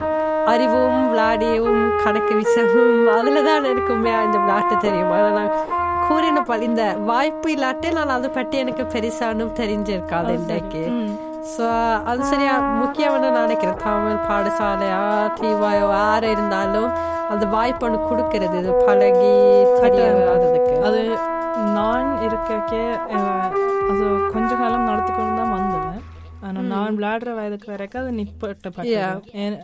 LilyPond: \new Staff \with { instrumentName = "trombone" } { \time 4/4 \tempo 4 = 74 dis'2 gis'4 ais'4 | gis'8 g'8 f'4 dis'4 f'4 | dis'1~ | dis'2. cis'4 |
dis'4 e'2 dis'4 | e'2 dis'4 b4~ | b2 e'2~ | e'8 fis'8 g'4 fis'2 | }